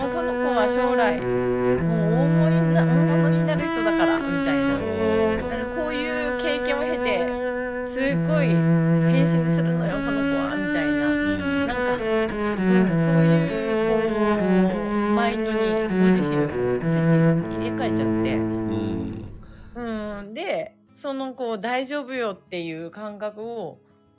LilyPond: \new Staff \with { instrumentName = "cello" } { \time 4/4 \tempo 4 = 100 b2 b,4 e4~ | e2 e'4 cis'4 | a4 b2.~ | b4. e2~ e8~ |
e8 cis'4 d'4. cis'8 b8 | a8 gis8 fis8 e4 a4 gis8 | fis8 gis4 a4 fis8 d8 b,8 | e4 a,2. | }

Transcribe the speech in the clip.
もうこの子は将来もう大物にな大物になる人だからみたいななんかこういう経験を経てすっごい変身するのよこの子はみたいな、うん、なんか、うん、そういうこうマインドにご自身をスイッチ入れ替えちゃって、うん、うん、でそのこう大丈夫よっていう感覚を、